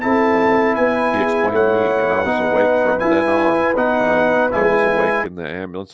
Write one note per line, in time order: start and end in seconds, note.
0.00 0.77 C4
0.00 2.25 E4
0.00 0.77 A4
0.00 0.75 A5
0.75 1.51 B3
0.75 1.14 B4
0.75 1.50 G#5
1.15 1.52 G#4
1.51 2.25 A3
1.51 2.28 C#5
1.51 2.99 F#5
2.25 3.00 B3
2.25 2.99 D#4
2.25 5.26 B4
2.99 3.74 E4
2.99 3.76 E4
2.99 3.74 G#5
3.76 4.51 B3
3.76 4.50 D#4
3.76 4.51 F#5
4.50 5.26 G#3
4.50 5.25 E4
4.50 5.26 G#5